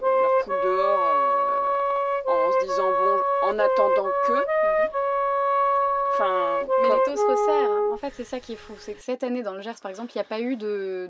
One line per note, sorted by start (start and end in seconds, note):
0.00 0.44 C5
0.46 2.23 C#5
2.23 2.65 C5
2.65 3.54 C#5
3.58 4.01 C5
4.01 4.45 C#5
4.45 4.90 D#5
4.90 6.66 C#5
6.66 7.11 C5
7.12 8.01 G#4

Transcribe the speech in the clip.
leur poule dehors en se disant, bon, en attendant que. Mhm. Enfin, Mais les taux se resserrent. En fait, c'est ça qui est fou. C'est que cette année, dans le Gers, par exemple, il n'y a pas eu de,